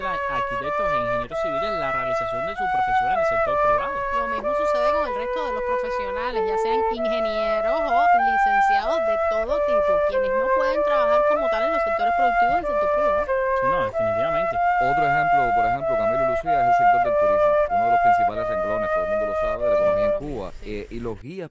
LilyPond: \new Staff \with { instrumentName = "flute" } { \time 4/4 \tempo 4 = 95 cis''4 d''4 e''2 | fis''4 e''8 d''8 cis''4 d''4 | b'2 a'4 e''4~ | e''8 f''8 g''4 e''4 d''4 |
c''4 d''4 e''4 f''4 | d''4 c''4 e''4 f''4~ | f''4 e''4 f''4 d''4 | f''4 dis''2 d''4 | }